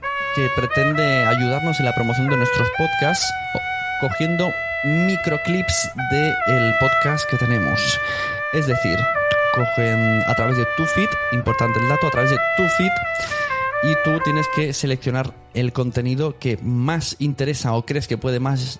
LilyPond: \new Staff \with { instrumentName = "trumpet" } { \time 4/4 \tempo 4 = 131 cis''4. dis''8 e''4 fis''4~ | fis''4 b'4 g''4 fis''4~ | fis''4 e''2.~ | e''4 fis''4 e''4. d''8~ |
d''2. e''4 | d''4 e''2 d''4~ | d''4 c''4. d''8 e''4 | f''8 e''8 d''8 c''8 d''4 c''4 | }